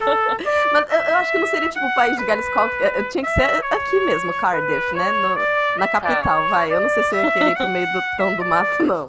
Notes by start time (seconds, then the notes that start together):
0.00 A4
0.44 D5
0.89 E5
1.74 F#5
2.18 B4
3.22 E5
3.62 C#5
4.52 B4
4.94 C#5
5.35 D5
5.78 E5
6.04 D5
6.22 C#5
6.69 D5
7.12 E5
7.55 F#5
8.19 E5
8.40 D5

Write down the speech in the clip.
Mas eu, eu acho que não seria tipo o País de Gales qualquer. Tinha que ser aqui mesmo, Cardiff, né? No- na capital, vai. Eu não sei se eu ia querer ir pro meio do tão do mato, não.